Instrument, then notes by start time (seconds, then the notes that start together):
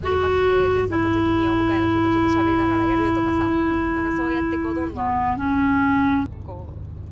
clarinet
0.03 F#4
0.88 E4
4.93 B3
5.36 C#4